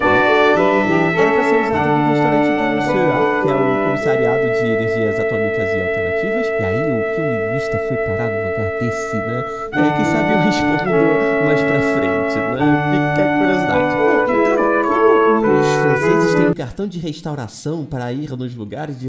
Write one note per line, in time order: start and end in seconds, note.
0.00 0.27 B3
0.00 1.12 D4
0.00 0.56 F#4
0.00 0.56 D5
0.27 0.54 A3
0.54 0.82 G3
0.54 0.85 B4
0.54 1.70 E5
0.85 1.14 E3
0.85 1.12 G4
1.12 1.71 A3
1.12 1.71 C#4
1.12 2.83 A4
1.71 2.29 D3
1.71 4.01 D4
1.71 3.46 F#5
2.29 2.55 D4
2.55 2.84 C#4
2.86 3.14 B3
2.86 3.98 B4
3.16 3.40 A3
3.40 3.97 G3
3.47 9.72 E5
3.98 9.73 A3
3.98 9.72 C#4
3.98 13.70 A4
9.72 10.01 D3
9.72 10.87 D4
9.72 10.85 F#5
10.02 10.27 E3
10.27 10.56 F#3
10.58 10.87 D3
10.85 12.58 A3
10.85 12.56 C#4
10.85 12.57 E5
12.56 13.16 D3
12.56 14.28 D4
12.56 14.27 F#5
13.16 13.43 D4
13.43 13.71 C#4
13.70 13.97 B3
13.70 14.85 B4
13.97 14.25 A3
14.27 14.87 G#3
14.27 15.43 E4
14.27 14.56 E5
14.56 14.83 D5
14.83 15.43 A3
14.83 15.98 A4
14.83 15.40 C#5
15.42 16.00 D3
15.42 15.98 F#4
15.42 16.53 B4
15.98 16.53 E3
15.98 16.27 E4
15.98 16.53 G#4
16.31 16.53 D4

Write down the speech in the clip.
né? E era para ser usado no restaurante do CEA, que é o Comissariado de Energias Atômicas e Alternativas. E aí, o que um linguista foi parar num lugar desse, né? É, quem sabe eu respondo mais pra frente, né? Fica a curiosidade. Bom, então, como os franceses têm um cartão de restauração para ir nos lugares de